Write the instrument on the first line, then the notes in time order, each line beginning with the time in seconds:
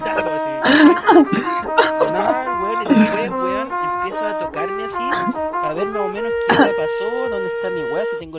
trombone
0.00 D#4
0.81 F4
1.04 G#4
1.25 G4
1.44 F4
1.67 D#4
2.45 F4
2.86 D#4
3.30 C4
3.69 F4
4.11 D#4
4.55 G4
4.93 F4
5.34 D#4
5.53 F4
5.77 G4
5.92 G#4
6.16 A#4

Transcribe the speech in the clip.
tajo así. Mal, weón, y después, weón, empiezo a tocarme así para ver más o menos qué me pasó, dónde está mi weá, si tengo